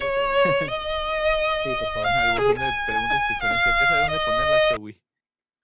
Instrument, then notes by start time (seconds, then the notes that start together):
violin
0.00 C#5
0.68 D#5
2.04 F5
2.37 G#4
2.56 G#5
3.40 F5
4.08 D#5